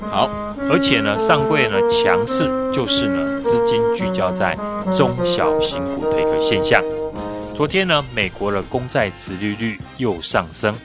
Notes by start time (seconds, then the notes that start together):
0.00 G#3
0.55 C#4
1.13 A3
1.71 A#3
2.26 C4
2.84 C#4
3.43 A#3
3.97 F#3
4.56 G#3
4.84 F#3
5.16 F3
5.39 D#3
5.69 C#3
6.00 D#3
7.12 G#2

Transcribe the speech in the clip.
好，而且呢，上柜呢强势，就是呢资金聚焦在中小型股的一个现象。昨天呢，美国的公债殖利率又上升。